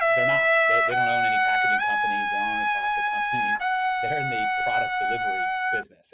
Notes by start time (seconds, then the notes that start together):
0.00 E5
0.90 F#5
1.79 G#5
3.59 F#5